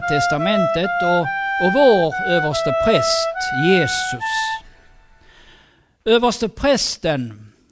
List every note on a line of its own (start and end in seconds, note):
0.00 0.37 F5
0.37 0.79 E5
0.82 1.22 F5
1.22 2.06 G5
2.10 2.51 F#5
2.51 3.34 E5
3.34 4.17 F#5
4.19 4.61 A5